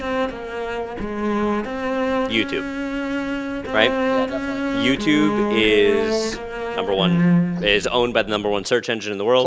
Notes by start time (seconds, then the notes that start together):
0.00 C4
0.29 A#3
1.00 G#3
1.64 C4
2.31 C#4
3.65 C4
4.28 C#4
4.97 G#3
5.65 A3
6.33 A#3
6.97 F3